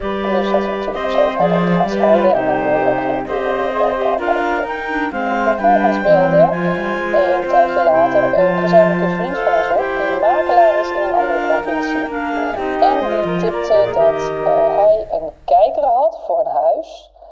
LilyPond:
<<
  \new Staff \with { instrumentName = "clarinet" } { \time 4/4 \tempo 4 = 129 d''2 dis''4 d''4~ | d''4 c''2 dis''4~ | dis''4 f''4 g''4 f''4 | g''2 gis''2 |
g''8 f''8 g''4 a''2 | f''4 g''4 a''2 | f''4 g''4 f''4 dis''4~ | dis''4 d''4 dis''2 | }
  \new Staff \with { instrumentName = "flute" } { \time 4/4 b'2 c''2 | b'4 g'2 c''4~ | c''4 ais'2 c''4 | b'4 c''2.~ |
c''1~ | c''1 | ais'2~ ais'8 gis'8 g'4 | c''8 ais'16 gis'16 ais'2. | }
  \new Staff \with { instrumentName = "clarinet" } { \time 4/4 g'2. gis'4 | g'8 f'8 dis'2 g'4 | gis'8 g'8 f'4 dis'8 d'8 c'4 | d'4 c'4 f'2~ |
f'4 e'4 f'2 | a'4 g'4 f'2~ | f'4 dis'4 d'4 dis'4 | f'4. g'16 gis'16 g'2 | }
  \new Staff \with { instrumentName = "cello" } { \time 4/4 g2 c'4 f4 | g4 c2 c'4~ | c'4 d'4 dis'4 gis4 | g4 e4 f8 g8 gis8 ais8 |
c'4 c4 f2 | f'4 e'4 f'2 | d'4 dis'4 ais4 c'8 ais8 | gis8 f8 ais8 ais,8 dis2 | }
>>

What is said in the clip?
Plus dat we natuurlijk besloten hadden om te gaan scheiden. En dan wil je ook geen eeuwen meer bij elkaar blijven wonen. Vervolgens belde een tijdje later een gezamenlijke vriend van ons op, die makelaar is in een andere provincie. En die tipte dat uh, hij een kijker had voor een huis